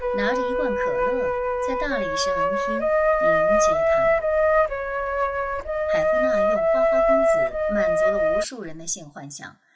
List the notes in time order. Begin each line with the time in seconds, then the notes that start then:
0.00 B4
1.88 C#5
2.80 D#5
3.73 E5
4.20 D#5
4.69 C#5
5.64 D#5
6.55 E5
7.50 D#5